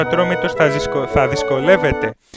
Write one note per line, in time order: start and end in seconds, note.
0.00 0.27 B3
0.00 0.55 D#4
0.00 1.06 B4
0.00 0.53 F#5
0.28 0.53 A#3
0.53 1.07 G#3
0.53 1.33 E4
0.53 0.80 E5
0.80 2.12 F#5
1.06 1.59 A3
1.06 1.60 C#5
1.33 1.46 D4
1.46 1.59 C#4
1.59 2.12 B3
1.59 2.12 D4
1.59 1.86 B4
1.86 2.12 A4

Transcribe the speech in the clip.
Ατρόμητος θα, θα δυσκολεύεται